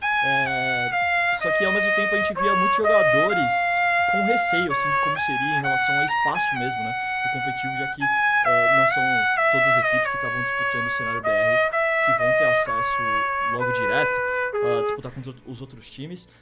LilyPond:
\new Staff \with { instrumentName = "trumpet" } { \time 4/4 \tempo 4 = 128 gis''4 fis''4 f''4 dis''4~ | dis''4 cis''4 dis''4 f''4~ | f''2 cis''4 gis''4 | fis''4 ais''8 gis''8 fis''2~ |
fis''4 gis''4 e''4 fis''4 | e''4 dis''8 cis''2~ cis''8 | dis''4 e''4 dis''4 cis''4~ | cis''4 b'2 gis'4 | }